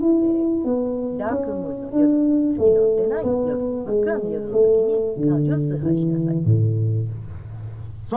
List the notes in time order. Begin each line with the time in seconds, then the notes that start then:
0.00 E4
0.64 B3
1.30 C#4
1.92 D4
2.58 A3
3.23 B3
3.86 G#3
4.52 A3
5.16 D3
5.82 E3
6.44 A2